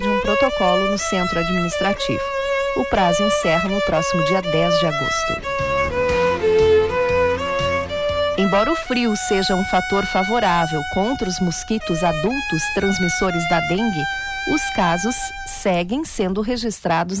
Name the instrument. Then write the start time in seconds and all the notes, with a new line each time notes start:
violin
0.00 B4
0.24 C#5
0.49 D5
0.98 E5
1.71 D5
1.97 C#5
2.95 D5
3.43 E5
3.68 D5
3.93 C#5
4.43 D5
4.90 E5
5.43 C#5
5.90 B4
6.41 A4
6.89 B4
7.37 C#5
7.89 D5
8.37 E5
8.85 F#5
11.80 D#5
12.30 G#5
12.79 F#5
13.28 F5
13.76 G5